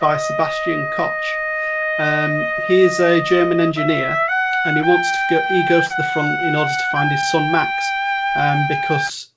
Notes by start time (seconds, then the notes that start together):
0.00 D#5
3.75 E5
4.28 F#5
4.82 G5
5.90 F#5
6.95 G5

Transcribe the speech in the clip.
by Sebastian Koch. Um, he is a German engineer, and he wants to go. He goes to the front in order to find his son Max, um, because